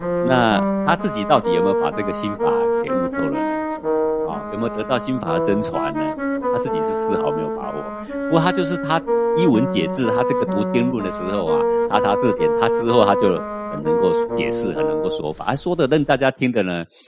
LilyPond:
\new Staff \with { instrumentName = "bassoon" } { \time 4/4 \tempo 4 = 126 f4 g4 gis4 ais4 | gis4 ais4 c'8 cis'8 dis'4 | dis4 gis2 e4 | e'8 dis'8 cis'8 b8 a2 |
gis4 cis'2 ais4 | fis4 b4 fis4 gis4 | ais4 b4 ais4 b4 | gis4 ais4 ais,4 dis4 | }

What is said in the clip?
那他自己到底有没有把这个心法给悟透了呢？啊，有没有得到心法的真传呢？他自己是丝毫没有把握。不过他就是他一文解字，他这个读经论的时候啊，查查字典，他之后他就很能够解释，很能够说法，他说的让大家听的呢